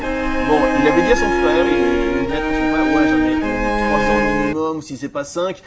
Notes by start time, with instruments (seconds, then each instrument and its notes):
0.00 cello C4, viola D#4, violin C5 G#5
1.14 cello C#4, viola F4, violin A#4
2.28 cello D#4, viola D#4, violin G5
3.40 cello G#3, violin C5 G#5